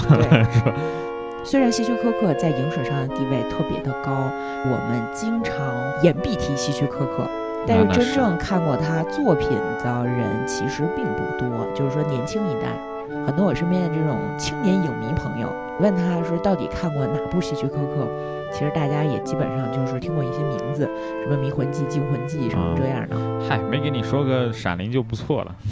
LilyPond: <<
  \new Staff \with { instrumentName = "clarinet" } { \time 4/4 \tempo 4 = 78 ais'2 c''4 cis''4 | dis''4 f''2 fis''4 | d''4 e''4 fis''4 e''8 fis''16 g''16 | fis''4 g''4 fis''4 e''4~ |
e''4 fis''2.~ | fis''4 e''2 d''4~ | d''4 e''4 d''4 c''4 | b'2 a'2 | }
  \new Staff \with { instrumentName = "horn" } { \time 4/4 f'2 c''4. ais'8 | gis'2. cis''4 | b'4. a'4. b'4 | a'4 g'4 fis'4 b'4 |
a'1 | b'2 a'2 | b'4 c''8 b'8 a'2~ | a'4 gis'4 e'2 | }
  \new Staff \with { instrumentName = "saxophone" } { \time 4/4 cis'2 f'2 | dis'4 cis'2. | fis'4 e'4 d'8 cis'8 d'4 | cis'4 d'2. |
cis'4 d'2.~ | d'2 cis'4 fis'4 | g'2 f'4 e'4 | f'4 e'8 d'8 c'2 | }
  \new Staff \with { instrumentName = "tuba" } { \time 4/4 ais,4 ais4 a4 ais4 | c'4 cis'2 ais4 | b4 cis'4 d'4 g4 | a4 b4 a4 g4 |
a4 d2 d'8 cis'8 | b8 a8 g4 a4 d4 | g4 c'4 f8 g8 a4 | d4 e4 a,2 | }
>>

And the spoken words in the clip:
对， 是吧？虽然希区柯克在影史上的地位特别的高，我们经常言必提希区柯克，但是真正看过他作品的人其实并不多。就是说，年轻一代，很多我身边的这种青年影迷朋友，问他说到底看过哪部希区柯克，其实大家也基本上就是听过一些名字，什么《迷魂记》《惊魂记》什么啊这样的嗨，没给你说个《闪灵》就不错了。